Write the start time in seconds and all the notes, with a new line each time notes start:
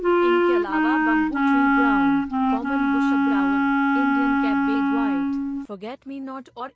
0.00 F4
0.67 D#4
1.30 C#4
2.28 C4
2.60 C#4